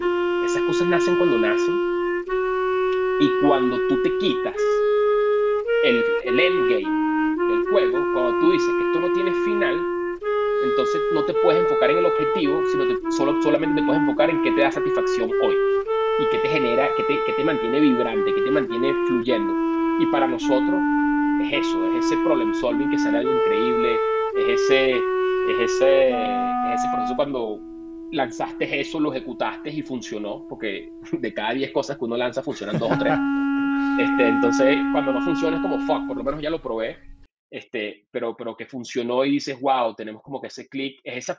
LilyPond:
\new Staff \with { instrumentName = "clarinet" } { \time 4/4 \tempo 4 = 53 f'2 fis'2 | gis'4 ais'8 fis'8 dis'8 f'16 fis'16 f'4~ | f'4 gis'4 a'4 fis'8 e'8 | d'8 e'8 fis'8 g'8 a'2 |
g'8 f'8 e'4 d'4 e'4 | d'8 a'4 g'8 fis'4 b4 | e'1~ | e'4 cis'2. | }